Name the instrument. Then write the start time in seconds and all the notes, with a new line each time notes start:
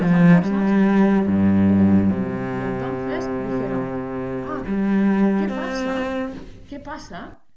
cello
0.00 F3
0.42 G3
1.26 G2
2.09 C3
4.66 G3
5.49 C4